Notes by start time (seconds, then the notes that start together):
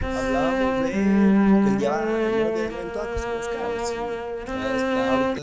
0.02 C4
0.92 G3
1.80 A3
2.70 A#3
4.47 C4